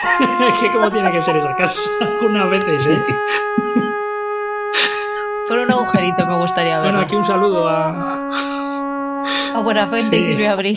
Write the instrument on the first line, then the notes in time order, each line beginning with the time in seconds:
trombone
0.03 F4
0.91 F#4
1.75 G#4
5.76 F#4
7.08 F4
7.50 D#4
7.92 C#4